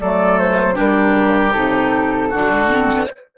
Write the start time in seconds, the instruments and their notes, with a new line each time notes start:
0.00 bassoon F#3, clarinet A3, oboe A4, flute D5
0.38 flute C5
0.73 bassoon G3, clarinet D4, oboe G4, flute A#4
1.52 bassoon C3, clarinet D#4, flute A4
2.29 bassoon D3, clarinet D4, oboe F#4
2.68 clarinet C4